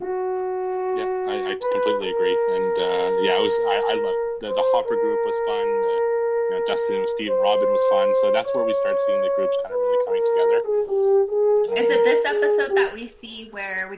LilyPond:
\new Staff \with { instrumentName = "horn" } { \time 4/4 \tempo 4 = 149 fis'1 | b'4 ais'2.~ | ais'2. c''4 | ais'1~ |
ais'2 c''2~ | c''4 cis''2. | b'4 ais'4. gis'8 g'4 | gis'4 ais'4. gis'4 g'8 | }